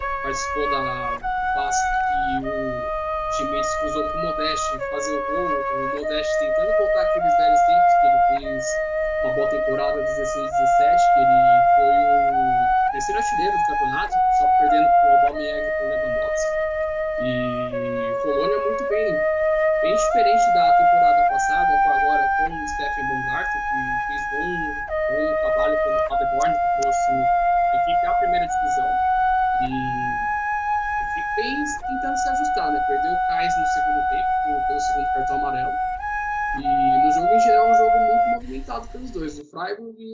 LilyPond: \new Staff \with { instrumentName = "flute" } { \time 4/4 \tempo 4 = 50 cis''4 fis''4 dis''2 | cis''4 dis''4 f''4 dis''4~ | dis''8. f''4. fis''8 gis''4 fis''16~ | fis''16 f''8 dis''2 cis''4 dis''16~ |
dis''8. f''4 g''4 gis''4~ gis''16~ | gis''8. dis''4 f''2 fis''16~ | fis''8. gis''4.~ gis''16 fis''4.~ | fis''2 gis''8 fis''8 f''4 | }